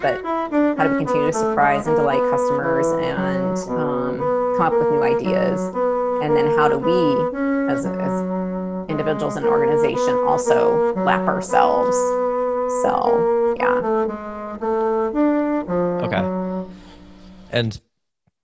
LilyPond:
\new Staff \with { instrumentName = "bassoon" } { \time 4/4 \tempo 4 = 115 fis'8 e'8 d'8 cis'8 b8 a8 gis8 ais8 | b4 e4 fis4 b,4 | b4 ais4 fis4 b4 | ais4 b4 cis'4 fis4~ |
fis4 gis4 ais4 b4 | ais4 fis4 b2~ | b4 ais4 b8 a8 gis4 | a4 d'4 f4 fis4 | }